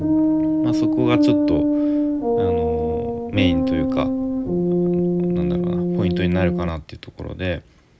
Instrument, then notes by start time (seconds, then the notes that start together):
tuba
0.00 D#4
1.11 D4
2.21 A#3
3.35 C4
4.46 F3